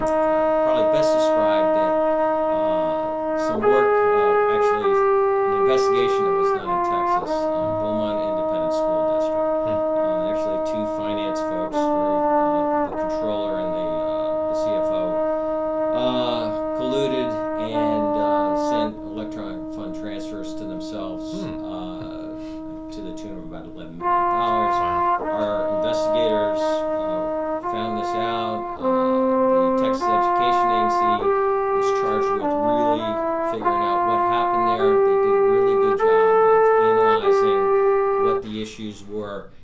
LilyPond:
\new Staff \with { instrumentName = "trombone" } { \time 4/4 \tempo 4 = 50 dis'2. gis'4 | g'4. f'8 dis'2~ | dis'4.~ dis'16 d'4 dis'4~ dis'16~ | dis'2~ dis'8. d'4 dis'16~ |
dis'1 | f'4 dis'2 f'4 | c'4 f'4 g'4 d'8 e'8 | f'4 g'4 a'4 g'4 | }